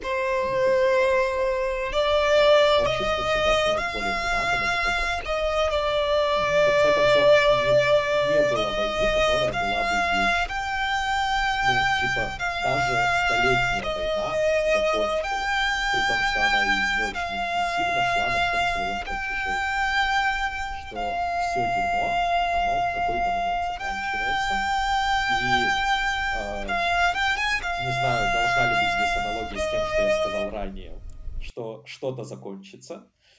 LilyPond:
\new Staff \with { instrumentName = "violin" } { \time 4/4 \tempo 4 = 63 c''2 d''4 dis''4 | f''4. dis''8 d''2~ | d''4 dis''4 f''4 g''4~ | g''4 f''4. dis''4. |
g''2 f''2 | g''2 f''2~ | f''4 g''2. | f''8 g''16 gis''16 f''2 dis''4 | }